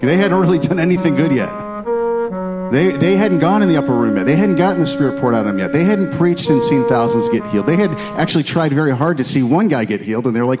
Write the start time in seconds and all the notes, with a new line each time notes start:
0.00 C#3
0.94 F#3
1.37 G#3
1.84 A#3
2.29 F#3
2.74 C#4
6.44 A#3
7.37 G#3